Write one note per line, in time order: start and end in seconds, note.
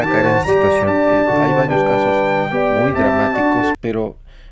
0.00 0.41 D#3
0.00 0.24 G4
0.00 0.43 A5
0.08 0.45 C5
0.24 0.44 F#4
0.43 0.87 G3
0.43 1.26 G4
0.43 1.47 D5
0.43 0.84 A#5
0.86 1.28 D4
0.86 1.69 A5
1.26 1.70 D3
1.26 1.67 F#4
1.47 1.66 C5
1.66 2.51 G3
1.66 2.50 D4
1.66 2.49 B4
1.66 2.93 G5
2.51 2.92 B3
2.51 3.33 G4
2.51 2.93 D5
2.93 3.36 C4
2.93 3.33 E5
2.93 3.75 A5
3.33 3.75 D4
3.33 3.75 F#4
3.33 3.54 D5
3.59 3.75 A4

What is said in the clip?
a caer en esta situación. hay varios casos muy dramáticos, pero